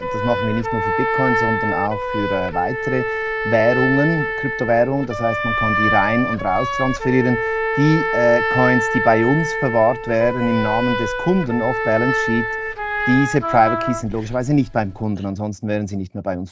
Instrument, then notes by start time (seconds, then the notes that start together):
oboe
0.00 B4
0.62 A4
1.89 B4
2.52 A4
5.09 D5
6.37 C#5
6.99 A4
10.18 B4
11.48 A4
12.76 G#4
13.40 E4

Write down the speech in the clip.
Das machen wir nicht nur für Bitcoin, sondern auch für äh, weitere Währungen, Kryptowährungen. Das heißt, man kann die rein und raus transferieren. Die äh, Coins, die bei uns verwahrt werden im Namen des Kunden auf Balance Sheet, diese Private Keys sind logischerweise nicht beim Kunden, ansonsten wären sie nicht mehr bei uns